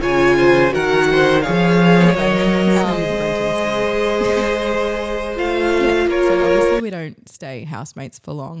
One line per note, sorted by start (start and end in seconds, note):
0.00 0.72 C#3
0.00 0.69 F4
0.00 0.36 C#5
0.00 0.74 G#5
0.37 0.73 C5
0.69 1.46 D#3
0.69 1.41 F#4
0.69 1.09 A#4
0.69 1.40 F#5
1.11 1.42 C5
1.40 2.15 G#4
1.40 2.85 C#5
1.40 2.12 F5
1.48 2.16 F3
2.16 2.87 F#3
2.16 2.88 A#4
2.16 5.37 D#5
2.86 5.38 G#3
2.86 5.36 G#4
2.86 6.07 C5
5.36 6.06 A3
5.36 6.78 F4
5.36 6.09 F5
6.06 6.77 A#3
6.06 6.80 A#4
6.06 6.80 C#5